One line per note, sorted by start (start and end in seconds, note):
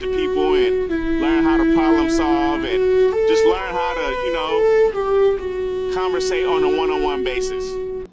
0.00 0.89 F#4
0.89 2.68 E4
2.68 3.12 F#4
3.12 3.57 A4
3.58 4.47 B4
4.47 4.92 A4
4.93 5.38 G4
5.38 8.06 F#4